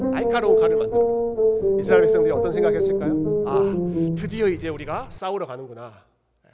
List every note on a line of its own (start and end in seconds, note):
0.00 0.21 C4
0.21 0.44 A#3
0.44 0.91 A3
0.91 1.36 A#3
1.36 1.59 A3
1.60 1.84 G3
1.88 2.34 A3
2.34 2.52 A#3
2.52 2.75 G#3
2.77 3.00 G3
3.02 3.24 D#3
3.24 3.47 G#3
3.51 3.72 G3
3.72 3.92 F3
3.92 4.15 E3